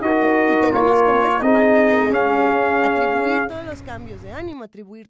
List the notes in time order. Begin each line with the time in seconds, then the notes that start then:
0.00 D#4 F#4 A#4 D#5
0.71 A#3 F4 C#5
1.41 C4 D#4 G#4 D#5
2.09 C#4 F5